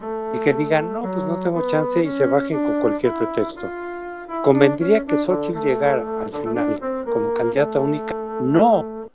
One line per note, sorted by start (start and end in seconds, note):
0.00 1.00 A3
1.02 1.52 F#3
1.52 2.02 B3
2.02 2.51 C#4
2.51 3.01 D4
3.02 3.52 E4
3.55 4.28 F4
4.28 4.52 E4
4.52 4.77 D4
4.79 5.04 C#4
5.07 5.27 D4
5.27 5.52 D3
5.53 6.29 A3
6.31 6.44 D3
6.44 6.54 A3
6.54 6.79 D4
6.80 7.05 C4
7.05 7.55 A#3
7.55 9.06 A3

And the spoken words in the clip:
y que digan, no, pues no tengo chance y se bajen con cualquier pretexto? ¿Convendría que Xochitl llegara al final como candidata única? No.